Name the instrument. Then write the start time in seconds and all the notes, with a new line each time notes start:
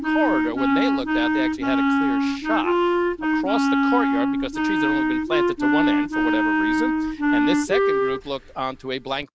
clarinet
0.00 D#4
0.52 C#4
1.02 D#4
1.59 C#4
2.41 D#4
2.63 F4
3.18 D#4
3.43 C#4
4.53 D#4
5.27 F4
5.57 D4
6.08 D#4
7.17 D4
7.67 G4